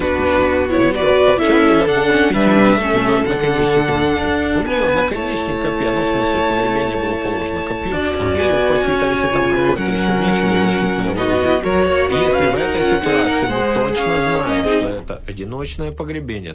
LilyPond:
<<
  \new Staff \with { instrumentName = "violin" } { \time 4/4 \tempo 4 = 129 b'4. cis''8 d''4 e''4 | fis''4 e''2 fis''4~ | fis''2 gis''4 a''4~ | a''1~ |
a''2 gis''2~ | gis''4 fis''2. | dis''4 cis''4 dis''8 f''8 fis''4~ | fis''2 f''4 dis''4 | }
  \new Staff \with { instrumentName = "violin" } { \time 4/4 fis'2 b'4 a'4~ | a'4 b'4 a'2~ | a'2 b'4 cis''4~ | cis''1~ |
cis''4 d''2 cis''4~ | cis''8 b'8 ais'2. | fis'4 ais'8 cis''8 b'4 ais'4 | gis'8 ais'8 c''4 cis''4. gis'8 | }
  \new Staff \with { instrumentName = "viola" } { \time 4/4 d'4. e'8 fis'4 e'4 | d'8 cis'8 d'4 cis'4 d'4~ | d'2. e'4~ | e'1~ |
e'4 fis'2. | f'4 cis'2. | dis'8 e'8 fis'2~ fis'8 f'8 | dis'4 gis'2 cis'8 dis'8 | }
  \new Staff \with { instrumentName = "cello" } { \time 4/4 b2. cis'4 | d'4 g4 a4 d4~ | d4 d'4 b4 a4~ | a1~ |
a4 d'8 cis'8 b4 cis'4 | cis4 fis2. | b4 fis8 ais8 b8 cis'8 dis'8 cis'8 | c'8 ais8 gis4 cis'4 ais8 c'8 | }
>>